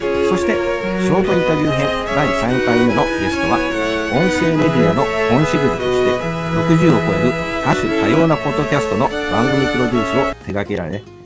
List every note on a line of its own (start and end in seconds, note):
0.00 0.43 C#4
0.00 0.81 F4
0.00 0.41 G#4
0.00 1.24 C#5
0.41 0.82 A#3
0.41 1.24 A#4
0.81 1.23 F#3
0.81 1.63 F#4
1.24 1.66 B3
1.24 1.63 B4
1.24 2.06 D#5
1.63 2.08 C4
1.63 2.49 G#4
1.63 2.05 D#5
2.06 2.48 C#4
2.06 2.47 C#5
2.06 2.47 E5
2.48 2.87 D#4
2.48 2.91 F#4
2.48 3.31 B4
2.48 2.89 F#5
2.87 3.08 E4
2.87 4.14 E4
2.87 3.71 G#5
3.10 3.31 D#4
3.31 3.50 C#4
3.31 4.13 C#5
3.50 3.71 B3
3.71 4.13 A3
3.71 4.54 F#5
4.13 4.56 B3
4.13 4.54 D#4
4.13 4.95 B4
4.54 4.97 E3
4.54 4.96 G#4
4.54 5.79 E5
4.96 5.38 A3
4.96 5.37 A4
4.96 5.39 C#5
5.37 5.77 B3
5.37 5.79 G#4
5.37 7.87 B4
5.77 6.19 B2
5.77 6.19 F#4
5.77 6.20 D#5
6.19 7.43 E3
6.19 7.64 G#4
6.19 9.09 E5
7.43 7.63 E4
7.64 7.86 D4
7.64 7.84 F#4
7.84 8.28 C#4
7.84 8.26 E4
7.84 8.07 A4
8.07 8.28 B4
8.28 9.10 A3
8.28 10.33 A4
8.28 9.10 C#5
9.10 9.93 D4
9.10 9.90 D5
9.10 9.93 F#5
9.90 10.33 C#4
9.90 10.32 C#5
9.90 10.33 E5